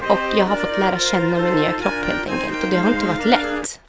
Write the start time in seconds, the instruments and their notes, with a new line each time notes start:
0.00 cello C4 G4, trumpet C5, violin D#5
0.46 cello D4 F4, trumpet A#4, violin D5
0.69 cello D#4
0.93 cello F4, violin C5
1.35 cello D#4, trumpet A4
1.81 cello D4, trumpet A#4, violin G#5
2.03 violin G5
2.26 cello C4 D#4, trumpet C5, violin G#5
2.50 cello A#3, violin G5
2.72 cello G#3, violin F5
3.17 cello A#3 D4, trumpet A#4
3.42 trumpet G#4